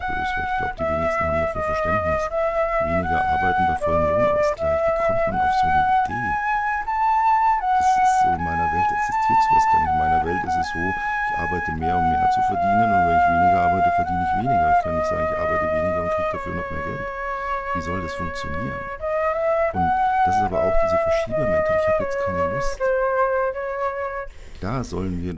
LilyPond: \new Staff \with { instrumentName = "flute" } { \time 4/4 \tempo 4 = 79 fis''4 e''4 dis''4 e''4 | fis''4 d''4 e''4 fis''4 | gis''4 a''4 fis''4 gis''4 | a''4 fis''8 gis''16 fis''16 gis''4. fis''8~ |
fis''8 f''2 fis''8 f''8 dis''8~ | dis''4. cis''2~ cis''8~ | cis''4 dis''8 e''8 fis''4 e''4 | dis''4 cis''4 c''4 cis''4 | }